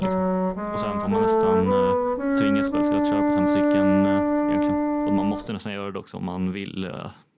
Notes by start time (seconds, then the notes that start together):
0.00 F#3
0.55 G#3
1.09 A3
1.64 B3
2.16 C#4
2.70 D4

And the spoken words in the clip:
Liksom. Och sen får man nästan eh, tvinga sig själv till att köra på tempocykeln eh, egentligen. Och man måste nästan göra det också om man vill, eh,